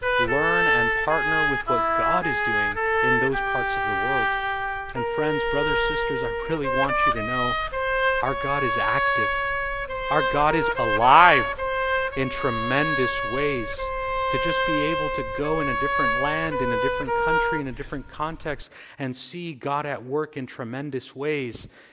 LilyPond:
\new Staff \with { instrumentName = "oboe" } { \time 4/4 \tempo 4 = 109 b'8 a'4. gis'4 e'4 | gis'4 a'4 g'2~ | g'4 ais'2. | c''8 d''8 dis''4 c''4 cis''4~ |
cis''2 c''4 ais'8 c''8 | cis''4 c''4 cis''2~ | cis''4 c''2. | cis''2 b'4 ais'4 | }